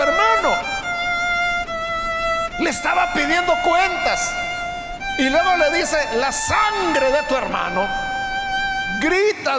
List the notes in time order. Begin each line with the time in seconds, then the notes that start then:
0.00 E5
0.41 F5
0.62 G5
0.82 F5
1.67 E5
2.51 F5
5.00 G5
5.84 A5
7.51 G5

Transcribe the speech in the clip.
hermano? Le estaba pidiendo cuentas. Y luego le dice, la sangre de tu hermano grita